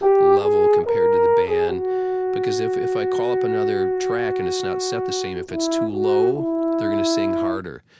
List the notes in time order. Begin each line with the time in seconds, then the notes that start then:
0.01 G4
0.41 G#4
0.85 A#4
1.48 G#4
1.68 F#4
5.49 E4
5.93 F#4
6.34 E4